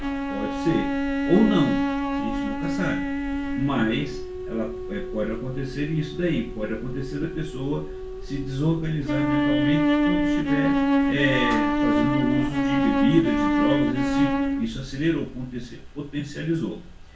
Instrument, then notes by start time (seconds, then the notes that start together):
viola
0.00 C#4
3.82 F#4
9.06 D4
10.45 C#4
11.16 D4
12.51 C#4
13.24 D4
13.94 C#4